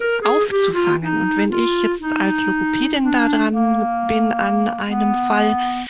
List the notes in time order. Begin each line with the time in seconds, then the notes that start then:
0.00 A#4
0.21 G#4
0.49 G4
0.72 F4
1.01 D#4
1.48 F4
1.99 D#4
3.01 D4
3.51 A#3
4.87 B3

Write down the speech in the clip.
aufzufangen. Und wenn ich jetzt als Logopädin da dran bin an einem Fall,